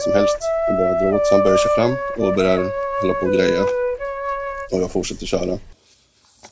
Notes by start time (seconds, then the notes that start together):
0.00 D5
0.40 E5
1.12 D5
1.80 C#5
2.19 D5
2.39 E5
2.56 C#5
3.25 B4
3.98 C#5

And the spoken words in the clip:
som helst och bara dra åt. Så han böjer sig fram och börjar hålla på och greja. Och jag fortsätter köra.